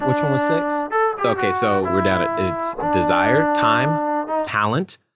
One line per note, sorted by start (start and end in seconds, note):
0.00 0.90 D4
0.90 1.13 A4
1.18 1.36 G4
1.36 1.82 F#4
1.84 2.77 E4
2.80 4.27 D4
4.27 4.48 D#4